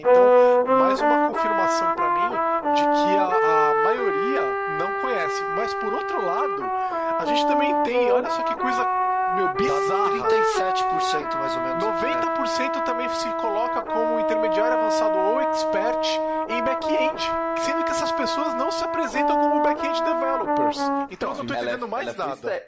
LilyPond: \new Staff \with { instrumentName = "trombone" } { \time 4/4 \tempo 4 = 91 b4 c'8 d'8 e'4 f'8 e'8 | d'4 a'4 g'2~ | g'2 fis'8 e'8 d'4 | b8 e'8 fis'4. g'4 a'8 |
fis'4 e'2.~ | e'4 dis'2.~ | dis'4 e'8 dis'8 e'2~ | e'4 d'4 e'4 d'8 cis'8 | }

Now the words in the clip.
Então, mais uma confirmação para mim de que a, a maioria não conhece. Mas por outro lado, a gente também tem, olha só que coisa meu, bizarra. Dá 37% mais ou menos. 90% aqui, né? também se coloca como intermediário avançado ou expert em back-end. Sendo que essas pessoas não se apresentam como back-end developers. Então não, eu não tô entendendo é, mais é nada.